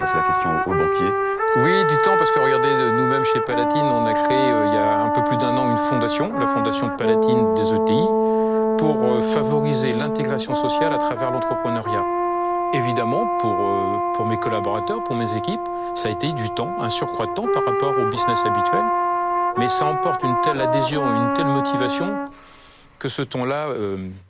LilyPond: \new Staff \with { instrumentName = "trombone" } { \time 4/4 \tempo 4 = 86 fis'4 g'4 a'2~ | a'4 d'2.~ | d'4 cis'4 a2~ | a2. d'4 |
e'4 f'2.~ | f'1~ | f'4 g'4 f'2 | fis'4 f'8 dis'8 cis'2 | }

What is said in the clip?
Ça, c'est la question aux, aux, banquiers. Oui, du temps, parce que regardez, nous-mêmes chez Palatine, on a créé euh, il y a un peu plus d'un an une fondation, la fondation de Palatine des ETI, pour euh, favoriser l'intégration sociale à travers l'entrepreneuriat. Évidemment, pour, euh, pour mes collaborateurs, pour mes équipes, ça a été du temps, un surcroît de temps par rapport au business habituel, mais ça emporte une telle adhésion, une telle motivation que ce temps-là euh,